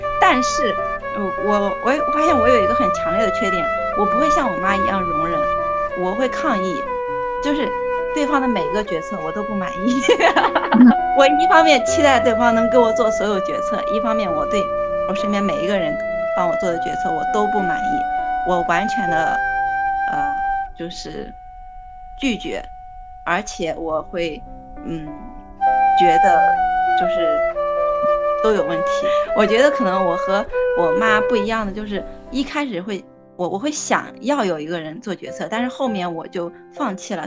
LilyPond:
\new Staff \with { instrumentName = "flute" } { \time 4/4 \tempo 4 = 61 d''4 cis''4 d''4 e''4 | d''8 cis''8 d''4 cis''4 b'4~ | b'4 cis''2 fis''4 | e''4. d''2~ d''8 |
e''4 fis''2 g''4~ | g''4 fis''2.~ | fis''2 g''4 fis''8 e''8 | d''4 cis''8 d''16 e''16 cis''4 b'4 | }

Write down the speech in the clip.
但是，我我我发现我有一个很强烈的缺点，我不会像我妈一样容忍，我会抗议，就是对方的每一个决策我都不满意。我一方面期待对方能给我做所有决策，一方面我对。我身边每一个人帮我做的决策，我都不满意，我完全的，呃，就是拒绝，而且我会，嗯，觉得就是都有问题。我觉得可能我和我妈不一样的，就是一开始会，我我会想要有一个人做决策，但是后面我就放弃了。